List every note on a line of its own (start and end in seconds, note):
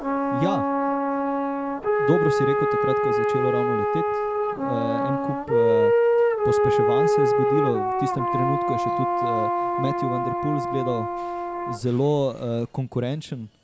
0.00 1.82 C#4
1.83 4.56 G#4
4.56 5.47 C#4
5.47 6.37 A#4
6.37 7.73 G#4
7.73 8.17 F#4
8.17 11.81 F4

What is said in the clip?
ja, dobro si rekel, takrat, ko je začelo ravno leteti. Uh, en kup uh, pospeševanj se je zgodilo, v tistem trenutku je še tudi uh, Matthew Van Der Poel izgledal zelo uh, konkurenčen.